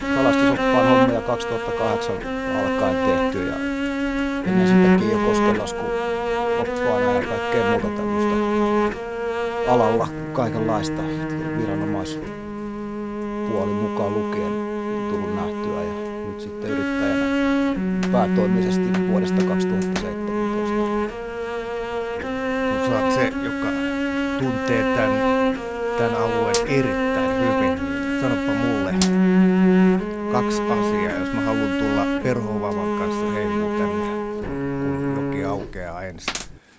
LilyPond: \new Staff \with { instrumentName = "cello" } { \time 4/4 \tempo 4 = 54 cis'8 c'8 ais4 c'4 cis'4 | fis8 gis8 ais4 b8 ais8 gis4 | ais4 dis2 gis4~ | gis2. cis'4 |
fis2 gis4 ais4 | c'4 cis'4 c'4 ais4 | c'4 cis'4 fis4 gis4 | cis'4 gis2 cis4 | }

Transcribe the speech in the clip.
Kalastusoppaan hommia 2008 alkaen tehty ja ennen sitäkin jo koskelasku oppaana ja kaikkea muuta tämmöistä alalla kaikenlaista viranomaispuoli mukaan lukien tullut nähtyä ja nyt sitten yrittäjänä päätoimisesti vuodesta 2017. Kun sä oot se, joka tuntee tämän, tämän alueen erittäin hyvin, niin sanopa mulle kaksi asiaa, jos mä haluan tulla perhovavan kanssa heilu tänne, kun, kun joki aukeaa ensin.